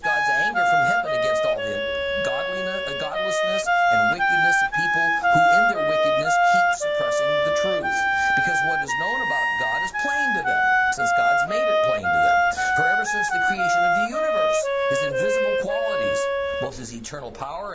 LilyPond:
\new Staff \with { instrumentName = "clarinet" } { \time 4/4 \tempo 4 = 115 gis''4 f''4 dis''4 cis''4~ | cis''2 dis''4 f''4 | g''4 gis''4 f''4 dis''4 | f''4 d''2 g''4~ |
g''4 ais''2 gis''4 | fis''4 f''4 dis''4 f''4 | fis''4 gis''8 fis''8 f''4 dis''4 | cis''4 c''4 cis''2 | }